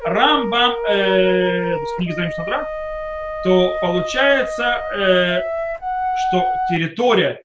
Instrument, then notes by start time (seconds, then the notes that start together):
flute
0.00 A#4
2.05 D#5
5.27 E5
5.79 F#5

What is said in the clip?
Рамбам, э, то есть книги Зраим Шнадрам, то получается, э, что территория,